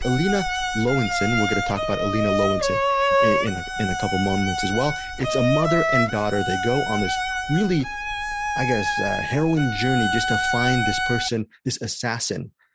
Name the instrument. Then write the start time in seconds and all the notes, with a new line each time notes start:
violin
0.01 F#5
0.87 F5
1.76 D#5
2.61 C#5
3.46 F#5
5.23 D#5
5.64 E5
6.08 F#5
7.82 G#5
9.56 F#5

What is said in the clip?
Elina Löwensohn. We're going to talk about Elina Löwensohn in, in a in a couple moments as well. It's a mother and daughter. They go on this really, I guess, uh, heroine journey just to find this person, this assassin.